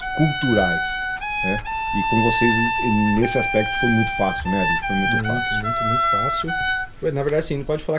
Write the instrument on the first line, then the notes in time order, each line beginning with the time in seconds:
oboe
0.00 F#5
1.20 G#5
1.64 A5
3.21 G5
4.45 A5
4.82 G5
5.23 F#5
5.63 E5
6.47 F#5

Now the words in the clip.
culturais. Né? E com vocês, nesse aspecto, foi muito fácil, né, Ari? Foi muito, muito fácil. Muito, muito fácil. Foi, na verdade, sim, não pode falar